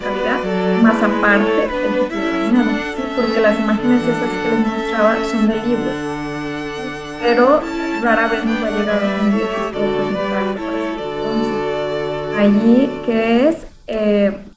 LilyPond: <<
  \new Staff \with { instrumentName = "violin" } { \time 4/4 \tempo 4 = 142 d''2. cis''4 | b'4 e''4 fis''4 e''4~ | e''4 fis''2 e''4~ | e''4 fis''2.~ |
fis''2 a''4 fis''4 | g''8 fis''8 e''2 d''4~ | d''4 cis''4 d''2~ | d''1 | }
  \new Staff \with { instrumentName = "violin" } { \time 4/4 b'4 a'4 b'4 a'4 | b'4 a'2.~ | a'1~ | a'1~ |
a'1 | d''2 cis''4 a'4 | b'4 a'2.~ | a'1 | }
  \new Staff \with { instrumentName = "viola" } { \time 4/4 fis'2 e'2 | d'4 e'4 d'4 cis'4~ | cis'4 d'2 cis'4~ | cis'4 d'2.~ |
d'2 e'4 d'4~ | d'4 b'4 a'8 g'8 fis'4 | g'8 fis'8 e'4 fis'2~ | fis'1 | }
  \new Staff \with { instrumentName = "cello" } { \time 4/4 b4 fis4 gis4 a4 | b4 cis'4 d'4 a4~ | a4 d8 e8 fis8 d8 a4~ | a4 d2.~ |
d4 d'4 cis'4 d'8 cis'8 | b8 a8 g4 a4 d4 | g4 a4 d2~ | d1 | }
>>